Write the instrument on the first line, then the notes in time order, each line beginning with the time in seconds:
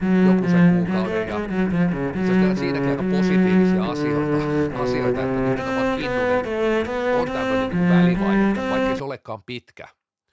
cello
0.01 F#3
0.42 F3
0.87 F#3
1.05 A3
1.30 G#3
1.49 F#3
1.71 F3
1.92 C#3
2.14 F#3
2.56 C#3
2.99 F#3
3.86 D3
4.71 B2
5.14 C3
5.57 C4
6.01 B3
6.44 A3
6.85 B3
7.27 C4
7.72 F3
8.16 G3
8.55 C4